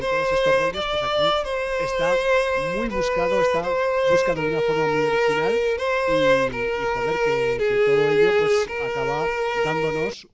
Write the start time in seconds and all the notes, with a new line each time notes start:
0.00 C5
0.73 D5
1.44 C5
2.90 B4
3.62 C5
4.35 A#4
5.77 C5
6.52 A#4
7.58 G#4
8.67 A#4